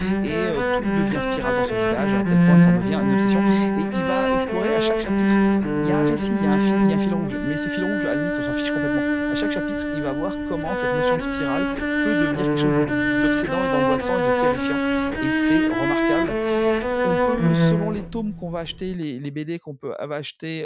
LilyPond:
\new Staff \with { instrumentName = "cello" } { \time 4/4 \tempo 4 = 107 g8 a8 b8 g8 c'8 b8 a8 g8 | f4 g2 c'4 | a4 g4 d4 g4~ | g4 d'2.~ |
d'2. b4 | cis'4 d'4 d4 d'4 | c'4 b4 cis'4 dis'4 | e'4 a4 b4 e4 | }